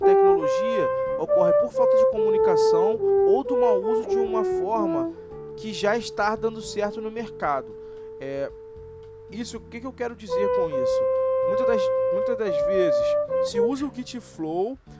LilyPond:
\new Staff \with { instrumentName = "horn" } { \time 4/4 \tempo 4 = 140 g'4 c''2 d''4 | c''4 a'2 g'4 | b'4 a'8 g'8 fis'4 e'4 | a'1~ |
a'1~ | a'1 | b'4 c''2.~ | c''4 d''2 c''8 ais'8 | }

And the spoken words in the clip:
tecnologia ocorrem por falta de comunicação ou do mau uso de uma forma que já está dando certo no mercado. É, isso, o que, que eu quero dizer com isso? Muitas das, muitas das vezes se usa o Git Flow,